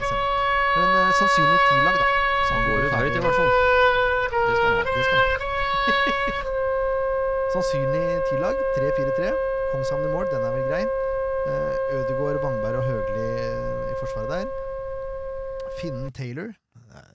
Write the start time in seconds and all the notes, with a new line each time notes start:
0.00 C#5
3.22 B4
4.31 A#4
4.85 C5
5.39 C#5
6.44 C5